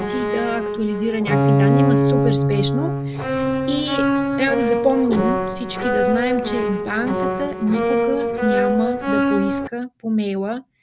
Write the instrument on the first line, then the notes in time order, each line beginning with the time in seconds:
double bass
0.00 G#3
1.28 C#3
3.21 C4
3.86 C#4
4.47 A#3
5.15 F#3
5.81 B3
6.44 G#3
7.08 F#3
7.73 A#3
8.36 B3
9.01 C#4